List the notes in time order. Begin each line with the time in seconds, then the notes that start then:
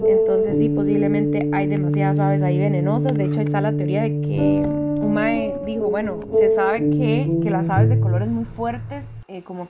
0.00 A3
0.49 D3
4.37 D4
5.34 C#4
5.79 G#3
6.31 A3
6.77 D3
7.24 E3
7.74 A2